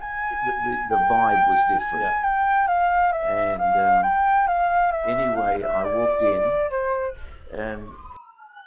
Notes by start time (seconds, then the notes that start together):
0.00 G#5
0.89 G5
1.78 G#5
2.23 G5
2.67 F5
3.12 E5
3.58 F5
4.02 G5
4.47 F5
4.91 E5
5.35 F5
5.61 E5
5.84 D5
6.70 C5